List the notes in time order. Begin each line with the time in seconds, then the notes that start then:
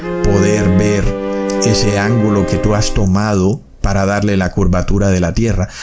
0.00 F3 F4 G#4 C5
0.51 D#4
1.02 G3 D4 G4 B4
2.04 C3 D#4 C5